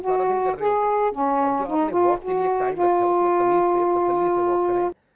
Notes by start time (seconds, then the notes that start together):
0.00 F#4
0.59 G#4
1.12 C#4
1.67 D#4
1.90 F4
2.21 F#4
2.73 F4